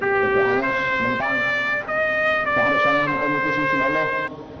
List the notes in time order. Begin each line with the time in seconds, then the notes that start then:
0.01 G4
0.62 C5
1.21 D5
1.87 D#5
2.45 D5
3.06 C5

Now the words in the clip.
padha anas mentang. Fa arsalna mutus sun Allah